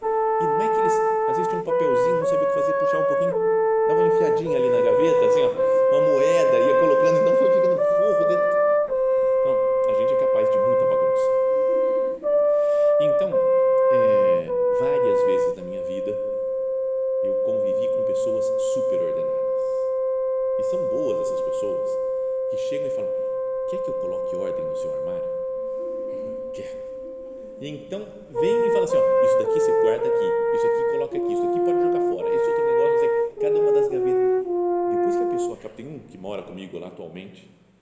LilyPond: \new Staff \with { instrumentName = "horn" } { \time 4/4 \tempo 4 = 54 a'4. b'8 cis''4 a'4 | b'4 c''2 d''4 | c''2. d''4 | c''4 b'4 c''2~ |
c''1~ | c''1~ | c''4. ais'8 c''8 a'8 ais'4 | f'4 ais'4 gis'8 fis'8 f'4 | }